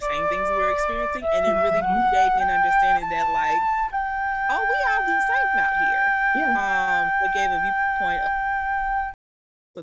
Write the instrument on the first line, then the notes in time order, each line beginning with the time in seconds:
flute
0.00 D5
1.21 E5
1.81 F#5
2.39 G5
3.00 A5
3.91 G5